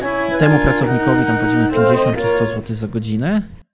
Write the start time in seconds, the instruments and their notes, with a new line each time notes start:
0.00 tuba C#4, cello E4, saxophone C#5, clarinet G#5
0.31 saxophone B4
0.40 tuba D4, cello F4, saxophone A#4
0.85 cello D#4, tuba D#4, clarinet F#5
1.70 tuba A3, cello C4, saxophone C5, clarinet F5
1.94 clarinet D#5
2.15 tuba A#3, cello F4, saxophone A#4, clarinet C#5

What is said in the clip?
temu pracownikowi tam płacimy 50 czy 100 zł za godzinę,